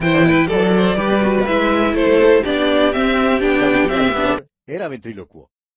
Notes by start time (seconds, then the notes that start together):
0.00 E3 E4 C5 G5
0.27 B4
0.47 F#3 A4 D5
0.77 C5
0.95 G3 G4 B4
1.21 F#4
1.46 G#3 E4 E5
1.93 A3 A4 C5
2.43 B3 D4 G4 D5
2.92 C4 E5
3.40 B3 D4 G5
3.88 C4 E5
4.13 B3 D4